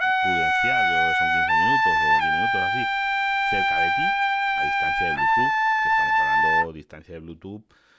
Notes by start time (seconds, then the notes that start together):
0.00 F#5
1.48 A5
2.20 G5
5.16 A5